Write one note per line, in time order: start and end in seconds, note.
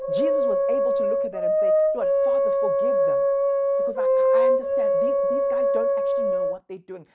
0.00 1.32 C#5
1.32 1.98 D#5
1.98 3.94 C#5
3.94 4.60 C5
4.61 6.58 C#5